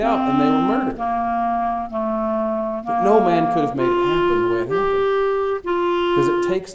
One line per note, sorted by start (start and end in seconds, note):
0.02 0.95 C4
0.96 1.90 A#3
1.90 2.83 A3
2.83 3.75 A#3
3.75 4.67 F4
4.67 5.60 G4
5.64 6.58 F4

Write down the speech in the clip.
out and they were murdered. But no man could have made it happen the way it happened. Because it takes